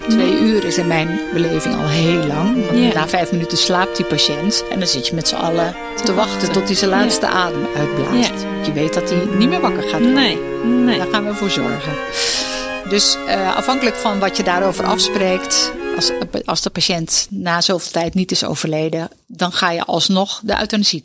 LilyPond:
<<
  \new Staff \with { instrumentName = "violin" } { \time 4/4 \tempo 4 = 118 dis''4 ais''4 g''2 | f''8 dis''8 d''8 dis''8 d''2~ | d''2~ d''16 dis''4 f''8.~ | f''4~ f''16 dis''4 d''4.~ d''16~ |
d''16 dis''4 c''4 cis''4 c''8.~ | c''16 cis''2 f''4 g''8.~ | g''16 gis''4 f''2~ f''8.~ | f''4 fis''8 gis''8 fis''4 gis''4 | }
  \new Staff \with { instrumentName = "violin" } { \time 4/4 ais'2. dis''8 d''8 | c''8 ais'8 a'4 ais'2~ | ais'2~ ais'8. a'8 ais'8.~ | ais'16 b'4 g'8 a'8 ais'4.~ ais'16~ |
ais'4~ ais'16 gis'2~ gis'8.~ | gis'2~ gis'16 cis''4.~ cis''16~ | cis''16 dis''4 cis''2~ cis''8.~ | cis''8 b'8 ais'8 b'8 cis''4 gis'8 b'8 | }
  \new Staff \with { instrumentName = "viola" } { \time 4/4 g'4 f'4 dis'8 f'8 g'4 | c'4 f'2.~ | f'2~ f'16 dis'4 d'8.~ | d'4~ d'16 dis'4 f'4.~ f'16~ |
f'16 dis'2 f'4 dis'8.~ | dis'16 f'2 gis'4 ais'8.~ | ais'16 gis'2.~ gis'8. | cis'4 fis'4 cis'8 dis'8 f'4 | }
  \new Staff \with { instrumentName = "cello" } { \time 4/4 dis'4 d'4 dis'8 d'8 c'8 ais8 | a8 g8 f4 ais2~ | ais2~ ais16 c'4 ais8 gis16~ | gis16 g4 c'4 ais4 gis8.~ |
gis16 g4 gis8 fis8 f8 fis8 gis8.~ | gis16 cis2 cis'4 c'8 ais16~ | ais16 c'4 cis'4.~ cis'16 b4 | ais8 gis8 fis8 gis8 ais8 b8 cis'8 c'8 | }
>>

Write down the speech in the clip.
Twee nee. uur is in mijn beleving al heel lang. Want ja. na vijf minuten slaapt die patiënt. En dan zit je met z'n allen te, te wachten. wachten tot hij zijn laatste ja. adem uitblaast. Want je weet dat hij niet meer wakker gaat worden. Nee, nee. Daar gaan we voor zorgen. Dus uh, afhankelijk van wat je daarover afspreekt, als, als de patiënt na zoveel tijd niet is overleden, dan ga je alsnog de euthanasie